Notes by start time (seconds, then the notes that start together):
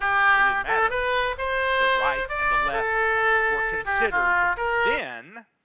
0.00 G4
0.67 A4
0.90 B4
1.37 C5
2.29 D5
2.72 A4
3.85 G4
4.11 F4
4.57 A#4